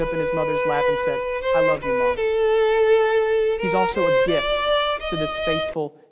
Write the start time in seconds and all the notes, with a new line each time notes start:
0.00 B4
1.41 C5
1.81 B4
2.16 A4
3.58 A#4
3.94 C5
4.28 D5
5.00 D#5